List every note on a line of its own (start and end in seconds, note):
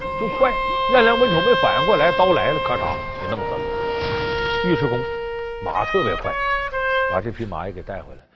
0.00 3.36 C5
3.37 5.74 A#4
5.74 6.22 D#5
6.23 6.71 C#5
6.71 7.20 C5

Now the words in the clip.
就快。颜良文丑没反应过来，刀来了，咔嚓给弄死了。尉迟恭马特别快，把这匹马也给带回来，